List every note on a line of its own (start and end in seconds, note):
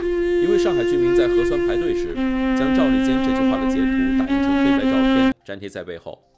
0.00 2.14 F4
2.14 4.27 C4
4.27 4.80 C#4
4.80 5.32 C4